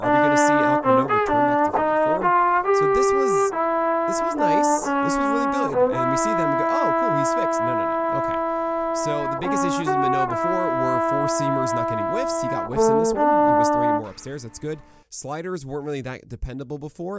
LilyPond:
\new Staff \with { instrumentName = "trombone" } { \time 4/4 \tempo 4 = 137 d'2 c'8 gis'8 d'4 | dis'4 f'4 g'2 | e'2 d'4 cis'4~ | cis'4 b8 e'2~ e'8~ |
e'1~ | e'4. cis'4 fis'4 e'8~ | e'1~ | e'4 a4 d'2 | }